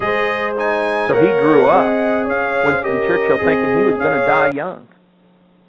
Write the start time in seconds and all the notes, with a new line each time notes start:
0.00 G#3 G#4 C5 D#5
0.56 D#4 G#5
1.11 A#3 A#4 C#5 F#5
1.71 C4 G#4 D#5
2.24 C#4 C#5 F5
2.69 C5
2.81 G4 A#4 D#5
3.38 C4 G#4
3.96 C#4 C#5 F5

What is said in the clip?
So he grew up, Winston Churchill, thinking he was going to die young.